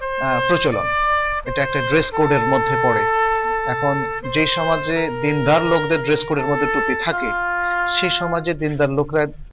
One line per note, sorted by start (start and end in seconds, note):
0.00 0.71 C5
0.71 1.41 D5
1.45 2.12 C5
2.12 4.22 A4
4.22 4.93 C5
4.95 6.36 A#4
6.36 7.07 A4
7.10 8.51 F4